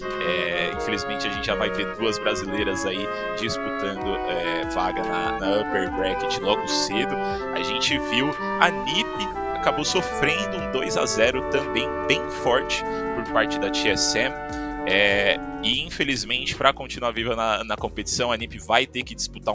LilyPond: <<
  \new Staff \with { instrumentName = "flute" } { \time 4/4 \tempo 4 = 122 dis''4 f''2 dis''4~ | dis''4 cis''4 dis''4 e''4 | fis''4 gis''4 g''4 fis''4 | g''4 a''4 g''4 a''4~ |
a''4 ais''8 a''8. ais''16 a''8 g''4 | fis''4 e''2 d''4~ | d''2 e''4 fis''4~ | fis''1 | }
  \new Staff \with { instrumentName = "oboe" } { \time 4/4 c''4 cis''2. | c''4 gis'4 c''4 cis''4 | b'2 cis''4 a'4 | b'4 c''4 b'4 e''4 |
d''2 dis''4 e''4 | d''2 cis''4 a'4~ | a'1~ | a'1 | }
  \new Staff \with { instrumentName = "clarinet" } { \time 4/4 fis'4 gis'2 ais'4 | gis'8 fis'8 e'4 gis'2 | fis'4 e'2 d'4~ | d'8 g'4 fis'8 g'2 |
fis'4 g'4 fis'4 g'8 a'8 | b'2 a'8 g'8 fis'4~ | fis'2 cis'4 d'4~ | d'2. cis'4 | }
  \new Staff \with { instrumentName = "bassoon" } { \time 4/4 gis8 fis8 f8 dis8 cis4 fis4 | gis4 cis4 gis4 cis'4 | dis'4 e'4 a4 d'8 c'8 | b4 a8 d'8 g4 c'4 |
d'4 g4 dis'4 e'4 | b8 a8 g4 a4 d4~ | d2 a4 d'4~ | d'2 d2 | }
>>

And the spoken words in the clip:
É, infelizmente a gente já vai ver duas brasileiras aí disputando é, vaga na, na upper bracket logo cedo. A gente viu a NiP acabou sofrendo um 2 a 0 também bem forte por parte da TSM. É, e infelizmente, para continuar viva na, na, competição, a NiP vai ter que disputar